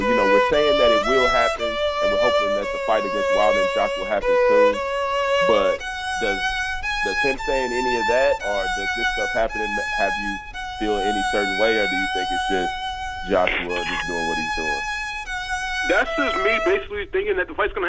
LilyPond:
\new Staff \with { instrumentName = "violin" } { \time 4/4 \tempo 4 = 114 b'4 d''4 e''4 d''4~ | d''4 cis''2. | b'4 cis''2 fis''4~ | fis''4 gis''4 a''2 |
fis''2 gis''2 | fis''1~ | fis''2 gis''2~ | gis''4 fis''4. e''4. | }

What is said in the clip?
you know, we're saying that it will happen and we're hoping that the fight against Wilder and Josh will happen soon. But does does him saying any of that or does this stuff happening have you feel any certain way or do you think it's just Joshua just doing what he's doing? That's just me basically thinking that the fight's gonna